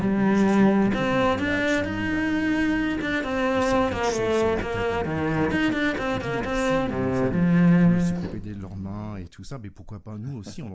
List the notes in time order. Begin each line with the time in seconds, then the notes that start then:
0.00 G3
0.94 C4
1.38 D4
1.84 D#4
3.01 D4
3.23 C4
3.92 A#3
4.12 A3
4.61 A#3
5.05 D#3
5.51 D#4
5.73 D4
5.98 C4
6.20 A#3
6.44 C4
6.90 C3
7.31 F3